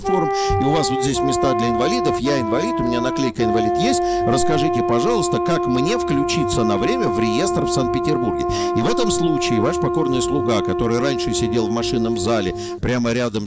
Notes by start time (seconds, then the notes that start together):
0.03 G4
1.10 F4
2.20 E4
3.33 F4